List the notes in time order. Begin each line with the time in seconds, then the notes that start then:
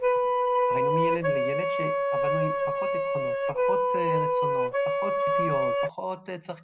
0.00 B4
1.21 C#5
3.54 B4
4.71 C#5